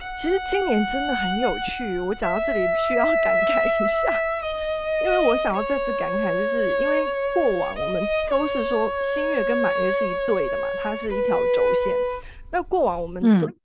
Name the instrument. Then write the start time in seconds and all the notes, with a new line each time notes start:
violin
0.00 F#5
2.21 E5
4.42 D#5
5.54 C#5
7.76 D#5
8.30 C#5
11.10 B4